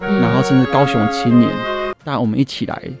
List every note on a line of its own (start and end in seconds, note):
0.00 0.61 F#3
0.00 0.62 A#4
0.00 1.29 C#5
0.00 0.65 F#5
0.61 1.26 C#4
0.61 1.58 G#4
0.68 1.29 F5
1.29 1.93 G#3
1.29 1.93 C5
1.29 1.93 D#5
1.62 1.93 F#4